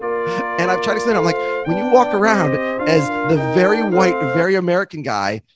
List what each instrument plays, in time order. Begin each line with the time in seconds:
0.00 tuba A#3, trombone F4, horn A#4, trumpet D5
1.12 tuba A3, horn C5, trumpet F5
1.65 tuba B3, trombone D4, horn D5, trumpet G5
2.21 tuba C4, trombone G4, horn C5, trumpet D#5
2.78 tuba D4, trombone F4, trumpet F5
3.06 horn A#4
3.35 trombone D#4, tuba D#4, trumpet G5
3.63 trombone D4
3.89 tuba A3, trombone C4, horn C5, trumpet F5